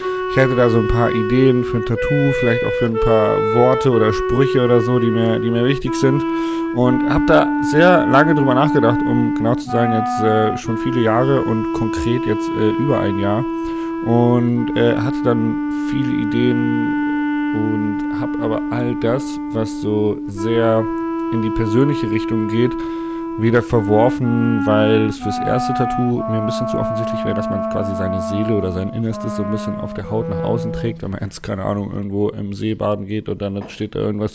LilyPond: \new Staff \with { instrumentName = "clarinet" } { \time 4/4 \tempo 4 = 62 fis'2 b'4 a'4 | fis'2 e'4 d'4~ | d'2 b4 e'4~ | e'2. d'4~ |
d'1~ | d'4 e'2.~ | e'8 d'8 cis'4 b4 a4~ | a2 gis4 e4 | }